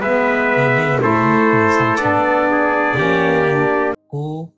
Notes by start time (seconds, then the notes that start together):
0.00 G#3 B3 B4 E5
1.00 A3 E4 A4 C5
1.96 B3 D4 D5
2.50 G#4
2.96 A#3 C#4 G4
3.48 D4